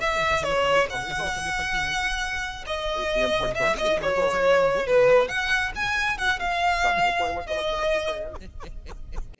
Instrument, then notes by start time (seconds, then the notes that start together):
violin
0.00 E5
0.43 C#5
0.89 F#5
2.66 D#5
3.54 E5
3.77 D#5
4.02 C#5
4.86 B4
5.28 F#5
5.75 G#5
6.18 F#5
6.39 F5
7.46 D#5